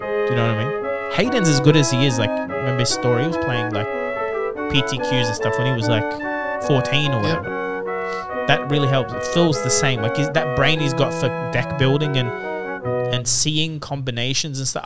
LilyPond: <<
  \new Staff \with { instrumentName = "trumpet" } { \time 4/4 \tempo 4 = 145 dis''2 e''4 fis''4 | gis''2 e''4 fis''4 | gis''4 e''2 fis''4 | gis''4 a''4 fis''4 a''4 |
gis''2 fis''4 e''4 | dis''4 cis''4 dis''4 e''4 | fis''4 dis''4 gis''2~ | gis''4 fis''2 dis''4 | }
  \new Staff \with { instrumentName = "horn" } { \time 4/4 c''2 cis''4 b'4~ | b'8 cis''8 dis''4 cis''4 b'4~ | b'4 cis''4. b'8 a'4 | b'4 cis''4 a'4 d''4~ |
d''4 cis''8 b'8 ais'2 | b'4 cis''4 b'2 | cis''4 b'2. | cis''8 b'8 ais'8 gis'8 ais'4 fis'4 | }
  \new Staff \with { instrumentName = "trombone" } { \time 4/4 gis'2. fis'4 | e'4 dis'4 gis'4 fis'4 | e'8 fis'8 gis'4 a'8 g'8 fis'8 e'8 | d'4 e'4 d'4 fis'4~ |
fis'4 f'4 cis'4 fis'4~ | fis'2. gis'4 | cis'4 fis'4 e'2~ | e'2 dis'8 cis'8 b4 | }
  \new Staff \with { instrumentName = "tuba" } { \time 4/4 gis2 cis'4 dis'4 | e'4 c'4 cis'4 dis'4 | e'8 dis'8 cis'8 b8 a4 d'8 cis'8 | b4 a4 d'4. cis'8 |
b4 cis'4 fis2 | b4 ais4 b8 ais8 gis4 | ais4 b4 e2~ | e4 fis2 b,4 | }
>>